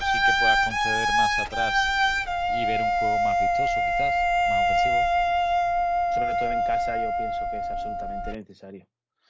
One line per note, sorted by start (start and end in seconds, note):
0.00 0.70 G5
0.70 1.46 G#5
1.52 2.26 G5
2.26 8.33 F5